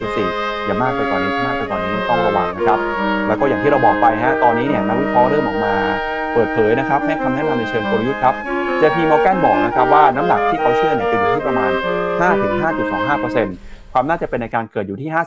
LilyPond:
<<
  \new Staff \with { instrumentName = "flute" } { \time 4/4 \tempo 4 = 142 dis''2 f''2 | dis''4 f''8 dis''8 cis''2 | c''2 ais'4 dis''4~ | dis''4 g''2.~ |
g''2. gis''4~ | gis''4 g''4 gis''4 g''4 | f''4 g''4 f''4 dis''4 | d''2 c''2 | }
  \new Staff \with { instrumentName = "oboe" } { \time 4/4 c''2 cis''2 | c''2 ais'2 | gis'2 g'4 ais'4~ | ais'1~ |
ais'4 c''2. | cis''2 c''4 ais'4 | c''8 d''8 dis''4 d''4 c''4~ | c''4 b'4 c''2 | }
  \new Staff \with { instrumentName = "clarinet" } { \time 4/4 gis'1~ | gis'4 a'4 f'4 dis'4~ | dis'1~ | dis'1~ |
dis'1 | f'4 ais'4 dis'8 f'8 g'4 | gis'4 ais'4. gis'8 g'4 | gis'4 g'8 f'8 dis'2 | }
  \new Staff \with { instrumentName = "bassoon" } { \time 4/4 gis2 cis'2 | gis8 fis8 f4 ais8 gis8 g4 | gis4 gis,4 dis4 g4~ | g4 dis4 dis'2~ |
dis'8 d'8 c'8 ais8 gis8 g8 gis4 | cis'8 c'8 ais4 c'8 d'8 dis'4 | gis4 dis4 ais4 c'4 | f4 g4 gis2 | }
>>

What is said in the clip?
0.4 อย่ามากไปกว่านี้ถ้ามากไปกว่านี้ต้องระวังนะครับ แล้วก็อย่างที่เราบอกไปฮะตอนนี้เนี่ยนักวิเคราะห์เริ่มออกมาเปิดเผยนะครับให้คำแนะนำในเชิงกลยุทธ์ครับ JP Morgan บอกนะครับว่าน้ำหนักที่เขาเชื่อเนี่ยจะอยู่ที่ประมาณ 5-5.25%ความน่าจะเป็นในการเกิดอยู่ที่